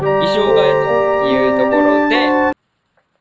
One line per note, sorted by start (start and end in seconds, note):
0.00 0.42 G3
0.00 2.10 G4
0.00 0.45 D5
0.00 1.70 A#5
0.45 0.87 A3
0.45 0.85 C5
0.85 1.29 A#3
0.85 2.10 D5
1.30 1.71 C4
1.70 2.53 D4
1.70 2.53 A5
2.11 2.53 F#4
2.11 2.53 C5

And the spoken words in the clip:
衣装替えというところで、